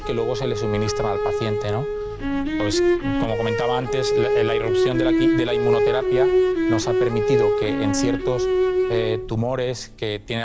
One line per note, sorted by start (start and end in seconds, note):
0.00 2.18 G#4
2.20 2.46 C#4
2.46 2.73 D#4
2.73 3.00 F4
3.00 3.28 C#4
3.28 3.83 A#4
3.84 4.64 G#4
4.64 4.91 F#4
4.92 5.46 E4
5.46 6.00 G#4
6.00 6.55 F#4
6.55 6.82 E4
6.83 7.09 F#4
7.09 7.64 G#4
7.65 8.19 C#4
8.19 9.28 F#4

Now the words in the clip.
que luego se le suministran al paciente, ¿no? Pues como comentaba antes, la, la irrupción de la, de la inmunoterapia nos ha permitido que en ciertos eh, tumores que tienen